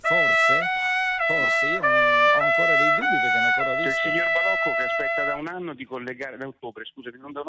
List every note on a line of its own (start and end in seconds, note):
0.04 0.61 E5
0.61 1.19 F#5
1.19 1.79 E5
1.82 2.40 D5
2.40 3.00 E5
3.01 3.59 F#5
3.59 5.39 E5